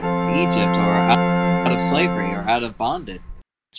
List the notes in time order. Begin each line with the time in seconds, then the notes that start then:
0.00 F3 C4 A4 F5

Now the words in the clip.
Egypt or out, out of slavery or out of bondage.